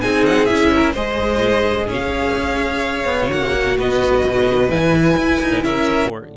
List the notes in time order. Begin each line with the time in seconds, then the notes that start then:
0.00 C4 D#4 G#4 G#5
0.25 F#5
0.45 C#4 E4 E5
0.75 A#4
0.92 G#3 G#4 C5 D#5
1.87 C#4 C#5 F5
3.04 B3
3.27 A#3 F#4 F#5
3.77 B3 B4 D#5
4.24 B2
4.68 E3 E4 G#5
5.17 E4
5.41 D#4
5.63 C#4 A#4 E5